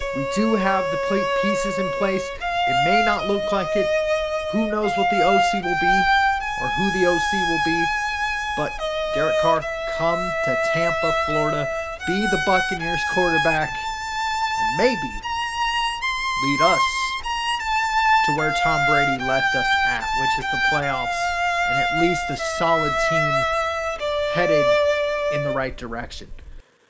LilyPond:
\new Staff \with { instrumentName = "violin" } { \time 4/4 \tempo 4 = 75 cis''2. f''4 | dis''2 f''4 g''4 | gis''2. dis''4 | e''2. fis''4 |
gis''4 a''2 ais''4 | c'''4. ais''8 a''4 f''4 | g''4 a''8 g''8 f''2 | e''2 d''2 | }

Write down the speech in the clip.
We do have the plate pieces in place. It may not look like it. Who knows what the OC will be or who the OC will be. But Derek Carr, come to Tampa, Florida. Be the Buccaneers quarterback. And maybe lead us to where Tom Brady left us at, which is the playoffs and at least a solid team headed in the right direction.